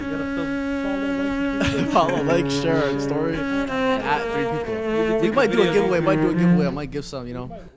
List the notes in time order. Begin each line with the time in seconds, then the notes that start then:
0.00 C#4
2.00 C#3
3.35 C#4
3.68 C4
4.00 A#3
4.65 A3
5.35 A#3
5.99 D#3
6.34 F3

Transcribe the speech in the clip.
you gotta. Follow, like the picture. follow, like, share, Share. story, Uh, uh, and your at three people. Maybe We might do a giveaway. Might do a giveaway. I might give some. You We know. might.